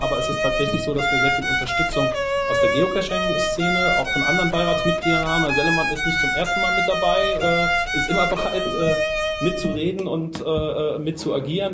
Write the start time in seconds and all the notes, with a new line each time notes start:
0.00 D#5
0.98 F5
1.41 F#5
1.67 F5
1.92 D#5
2.14 C#5
3.08 D#5
3.59 F5
4.04 F#5
4.53 D#5
5.01 F5
5.26 F#5
5.48 G#5
5.95 F#5
6.45 F5
6.89 D#5
7.40 F5
7.86 F#5
8.08 F5
8.35 D#5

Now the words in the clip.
Aber es ist tatsächlich so, dass wir sehr viel Unterstützung aus der Geocaching-Szene, auch von anderen Beiratsmitgliedern haben. Herr Sellemann ist nicht zum ersten Mal mit dabei, äh, ist immer bereit, äh, mitzureden und äh, mit zu agieren.